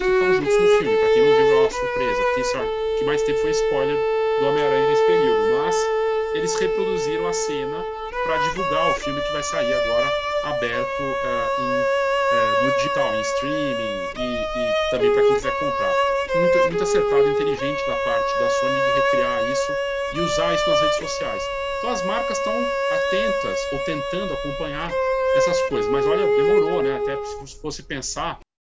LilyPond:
\new Staff \with { instrumentName = "violin" } { \time 4/4 \tempo 4 = 70 fis'8 gis'8 a'4 b'4 a'4~ | a'1~ | a'4. b'8 cis''8 d''4.~ | d''8 cis''2.~ cis''8~ |
cis''8 dis''4 gis'8 cis''4 c''8 gis'8~ | gis'8 cis''2. d''8~ | d''8 cis''2.~ cis''8~ | cis''4 c''4 gis'2 | }